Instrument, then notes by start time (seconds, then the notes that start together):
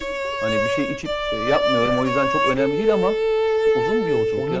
violin
0.00 C#5
1.05 D5
2.04 C#5
2.56 A4